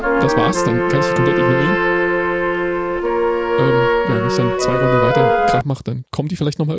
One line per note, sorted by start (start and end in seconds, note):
0.00 0.53 A#3
0.00 0.26 C#4
0.00 0.26 F4
0.00 0.53 C#5
0.26 0.52 D#4
0.26 0.52 G4
0.52 3.01 F3
0.52 4.04 F4
0.52 3.02 A4
0.52 3.01 C5
3.01 4.05 A#3
3.01 4.57 A#4
3.01 4.59 C#5
4.05 4.57 F#3
4.05 5.11 F#4
4.57 5.12 B3
4.57 5.61 B4
4.57 5.10 D#5
5.10 5.38 A#3
5.10 5.61 G#4
5.10 5.61 F5
5.38 5.61 G#3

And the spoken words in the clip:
das war's. Dann kann ich die komplett ignorieren. Ähm, ja, wenn ich dann zwei Räume weiter Krach mache, dann kommen die vielleicht nochmal